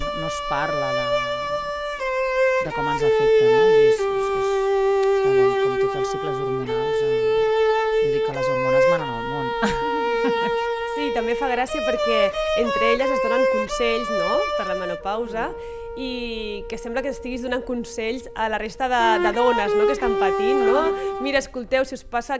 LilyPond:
\new Staff \with { instrumentName = "violin" } { \time 4/4 \tempo 4 = 90 d''2. c''4 | ais'8 a'4. g'2~ | g'2 a'2~ | a'8 c''4 ais'2~ ais'8~ |
ais'4. dis''8 d''8 dis''8 cis''8 c''8~ | c''8 d''2 ais'4.~ | ais'1~ | ais'8 f'8 ais'8 gis'8 g'2 | }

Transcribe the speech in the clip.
no, no es parla de, de com ens afecta, no? I és, és, és clar, bon, com tots els cicles hormonals, uh, jo dic que les hormones manen al món. Sí, també fa gràcia perquè entre elles es donen consells, no?, per la menopausa, mm. i que sembla que estiguis donant consells a la resta de, de dones, no?, que estan patint, no? Ah. Mira, escolteu, si us passa